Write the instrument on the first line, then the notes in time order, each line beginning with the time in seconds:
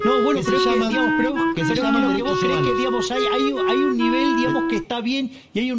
clarinet
0.00 G#4
0.42 F#4
0.89 D#4
1.32 E4
1.57 D#4
1.76 C#4
2.21 F#4
3.11 G#4
3.52 F#4
3.96 E4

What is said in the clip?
No, bueno, pero es que, digamos, pero, que se pero es que lo que vos crees que, digamos, hay, hay, hay un nivel, digamos, que está bien y hay un